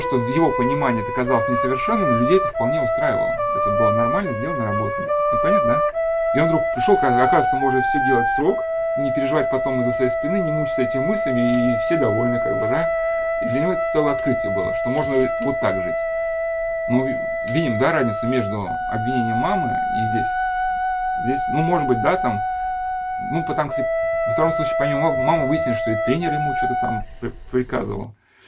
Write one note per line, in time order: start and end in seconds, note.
0.00 1.24 B4
1.25 1.67 C#5
1.67 2.52 D5
2.53 3.37 E5
3.37 4.21 D5
4.23 5.06 C#5
5.06 5.91 D5
5.92 6.75 E5
6.75 7.58 F#5
7.58 8.43 G5
8.45 18.60 E5
18.63 23.67 F#5
23.67 26.18 E5
26.18 27.02 F#5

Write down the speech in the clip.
что в его понимании это казалось несовершенным, людей это вполне устраивало. Это было нормально, сделана работа. Понятно, да? И он вдруг пришел, оказывается, может все делать в срок, не переживать потом из-за своей спины, не мучиться этими мыслями, и все довольны, как бы, да? И для него это целое открытие было, что можно вот так жить. Но видим, да, разницу между обвинением мамы и здесь. Здесь, ну, может быть, да, там Ну, потому что во втором случае, помимо мамы, выяснили, что и тренер ему что-то там приказывал.